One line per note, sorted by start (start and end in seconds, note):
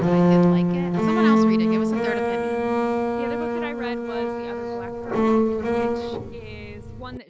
0.00 0.97 F3
0.97 1.96 A3
1.96 5.11 A#3
5.14 5.63 A3
5.63 6.14 A#3